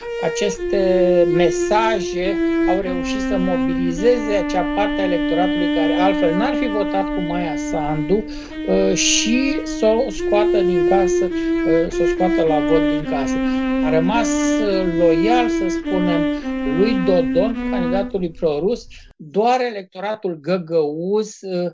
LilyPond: \new Staff \with { instrumentName = "viola" } { \time 4/4 \tempo 4 = 106 ais'4 f'2. | e'4 c'2 d'4~ | d'1~ | d'2. dis'4~ |
dis'2 f'2 | e'4 f'8 e'8 d'4 c'4~ | c'4 d'4 e'2 | d'4 c'2 b4 | }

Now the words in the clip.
aceste mesaje au reușit să mobilizeze acea parte a electoratului care altfel n-ar fi votat cu Maia Sandu uh, și să o scoată din casă, uh, să o scoată la vot din casă. A rămas uh, loial, să spunem, lui Dodon, candidatului prorus, doar electoratul găgăuz,